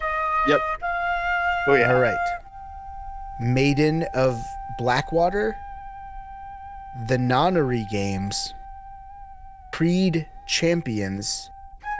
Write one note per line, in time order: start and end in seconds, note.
0.00 0.77 D#5
0.81 2.38 F5
2.38 11.78 G5
11.83 11.99 G#5